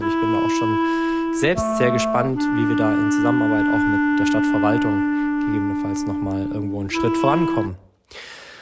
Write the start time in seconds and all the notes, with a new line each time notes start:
0.00 E4
1.52 A3
2.33 D4
6.91 E4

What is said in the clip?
Und ich bin da auch schon selbst sehr gespannt, wie wir da in Zusammenarbeit auch mit der Stadtverwaltung gegebenenfalls nochmal irgendwo einen Schritt vorankommen.